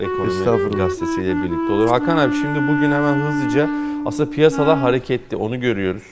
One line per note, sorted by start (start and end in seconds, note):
0.00 0.47 F#4
0.47 0.70 G4
0.70 0.95 F#4
0.96 1.21 E4
1.25 1.47 D4
1.47 1.95 E4
1.95 4.45 D4
4.47 4.97 C#4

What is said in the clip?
Ekonomi gazetesiyle birlikte olur. Hakan abi şimdi bugün hemen hızlıca aslında piyasalar hareketli onu görüyoruz.